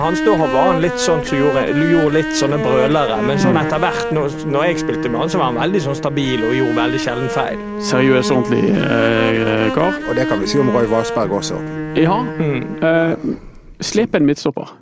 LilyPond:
\new Staff \with { instrumentName = "cello" } { \time 4/4 \tempo 4 = 144 dis'4 c'4 b4 c'4 | d'4 dis'4 a4 ais8 gis8 | g8 dis8 ais4 dis2~ | dis2. dis'4~ |
dis'4 ais4 gis2~ | gis4 cis'4 c'8 ais8 c'8 d'8 | dis'4 gis4 ais4 dis4~ | dis1 | }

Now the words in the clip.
hans da var han litt sånn som gjorde, gjorde litt sånne brølere, men sånn Mm. etter hvert, når, når jeg spilte med han, så var han veldig sånn stabil og gjorde veldig sjelden feil. Seriøs, ordentlig eh, kar. Og det kan vi si om Roy Vassberg også. Ja. Mm. Eh, slepen midtstopper.